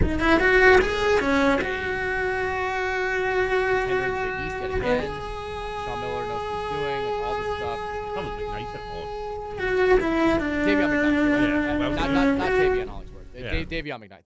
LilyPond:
\new Staff \with { instrumentName = "cello" } { \time 4/4 \tempo 4 = 150 dis'8 e'8 fis'4 gis'4 cis'4 | fis'1~ | fis'1 | b8 gis'2.~ gis'8~ |
gis'1~ | gis'1 | fis'4 e'4 d'2~ | d'2 cis'4 fis'4 | }